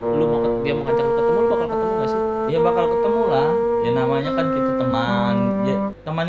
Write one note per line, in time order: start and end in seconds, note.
0.00 0.85 A#2
0.86 1.67 A#3
1.67 2.52 A3
2.55 4.22 A#3
4.22 5.06 C4
5.06 5.91 G3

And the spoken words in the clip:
lu mau dia mau ngajak lu ketemu lu bakal ketemu nggak sih? Ya bakal ketemu lah. Ya namanya kan kita teman. Ya teman